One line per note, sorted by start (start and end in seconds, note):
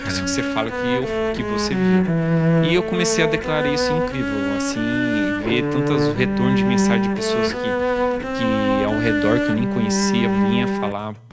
0.00 0.68 C#4
0.69 1.02 B3
1.02 1.36 A3
1.37 1.71 G#3
1.71 2.05 F#3
2.06 2.74 E3
2.74 3.42 A3
3.42 4.10 B3
4.10 4.75 C#4
4.75 5.43 D4
5.50 6.15 D3
6.15 7.16 G3
7.16 7.50 A3
7.52 8.20 B3
8.22 8.89 C4
8.89 9.56 D4
9.56 10.92 G3